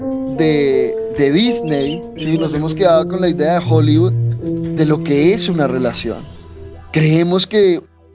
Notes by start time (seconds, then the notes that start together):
0.00 C4
0.35 A#3
0.70 A3
1.43 A#3
2.16 D#3
2.92 F3
3.64 A#2
4.41 E3
5.16 F3